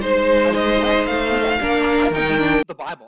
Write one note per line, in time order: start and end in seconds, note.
0.00 1.07 G#3
0.00 1.59 D#4
0.00 1.58 C5
0.00 0.54 C5
0.54 1.06 D#5
1.06 1.59 A3
1.06 2.11 F5
1.60 2.10 A#3
1.60 2.13 D4
1.60 2.63 A#4
2.10 2.62 D#3
2.10 2.38 D#4
2.10 2.63 G5
2.38 2.63 D4